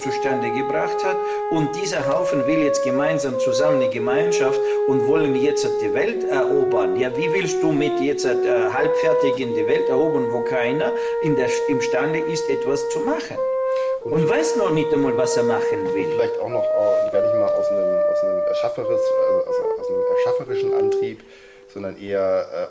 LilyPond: \new Staff \with { instrumentName = "horn" } { \time 4/4 \tempo 4 = 91 gis'2. cis''4~ | cis''4 c''4 gis'2~ | gis'4~ gis'16 fis'4. ais'8 fis'8 f'16~ | f'16 fis'4 b'4 ais'4.~ ais'16~ |
ais'1~ | ais'16 c''4 ais'2~ ais'8.~ | ais'4 dis''4 d''2~ | d''8 c''4 b'16 a'16 b'4 g'4 | }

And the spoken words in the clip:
zustande gebracht hat, und dieser Haufen will jetzt gemeinsam zusammen eine Gemeinschaft und wollen jetzt die Welt erobern. Ja, wie willst du mit jetzt äh, halbfertig in die Welt erobern, wo keiner in der imstande ist, etwas zu machen. Und, und weiß noch nicht einmal, was er machen will. Vielleicht auch noch oh, gar nicht mal aus einem, aus einem, Erschafferis, also aus einem erschafferischen Antrieb, sondern eher